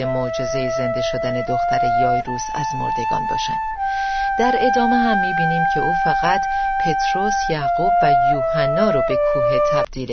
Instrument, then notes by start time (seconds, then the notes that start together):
flute
0.00 E5
1.46 F5
2.25 A5
3.75 G5
7.59 F5
8.33 E5
9.09 D5